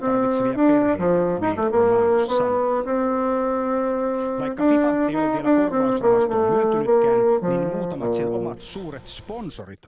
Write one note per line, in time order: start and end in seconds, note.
0.00 0.55 C4
0.55 0.98 D4
0.98 1.40 F3
1.40 1.55 D#4
1.56 1.70 A3
1.71 2.27 A#3
2.27 2.84 B3
2.84 4.56 C4
4.57 5.12 D4
5.12 5.41 D#4
5.43 5.71 D4
5.71 5.99 C4
6.01 6.28 A#3
6.28 6.85 A3
6.85 7.41 A#3
7.41 7.98 F3
7.98 8.55 A#2